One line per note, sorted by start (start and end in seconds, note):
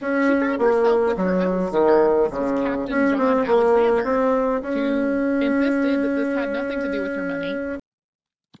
0.01 0.58 C#4
0.58 1.16 A#3
1.16 1.71 F#3
1.71 2.29 D#3
2.30 2.88 C#3
2.89 3.17 C#4
3.17 3.46 C4
3.46 4.04 A#3
4.04 4.61 C4
4.62 7.79 C#4